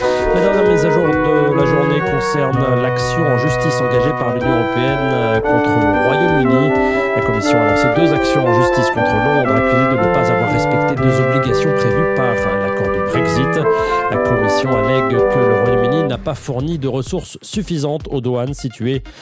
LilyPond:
<<
  \new Staff \with { instrumentName = "trumpet" } { \time 4/4 \tempo 4 = 119 b'2. cis''4~ | cis''4 dis''2.~ | dis''8. g''2 fis''4 g''16~ | g''8. e''2 f''4 g''16~ |
g''8. a''4 g''4 e''4 f''16~ | f''4.~ f''16 e''4 d''4~ d''16~ | d''2 e''8 d''8 c''4 | d''4 e''4 d''2 | }
  \new Staff \with { instrumentName = "horn" } { \time 4/4 fis'4 gis'8 ais'8 b'2 | ais'4 b'2.~ | b'4.~ b'16 a'2 g'16~ | g'2~ g'8. d''4~ d''16~ |
d''16 c''4. d''4 c''4~ c''16~ | c''8. b'4 c''4 b'4~ b'16~ | b'2. a'4 | g'1 | }
  \new Staff \with { instrumentName = "trombone" } { \time 4/4 dis'2 fis'4 gis'4 | fis'1~ | fis'8. e'2 d'4~ d'16~ | d'8. c'8 d'8 e'4 a'4 g'16~ |
g'8. f'8 e'8 d'4 g'4 a'16~ | a'8. d'4 g'2~ g'16~ | g'2 gis'4 e'8 f'8 | e'8 d'8 c'4 b2 | }
  \new Staff \with { instrumentName = "tuba" } { \time 4/4 b8 ais8 gis4 dis4 e4 | fis4 b,2~ b,8. b16~ | b8. e'4 cis'4 d'4 b16~ | b8. c'4 cis'4 d'4 e'16~ |
e'8. f'4 b4 c'4 f16~ | f8. d4 c4 g4~ g16~ | g2 e4 a4 | b4 c'4 g2 | }
>>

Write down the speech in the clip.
La dernière mise à jour de la journée concerne l'action en justice engagée par l'Union européenne contre le Royaume-Uni. La Commission a lancé deux actions en justice contre Londres, accusée de ne pas avoir respecté deux obligations prévues par l'accord du Brexit. La Commission allègue que le Royaume-Uni n'a pas fourni de ressources suffisantes aux douanes situées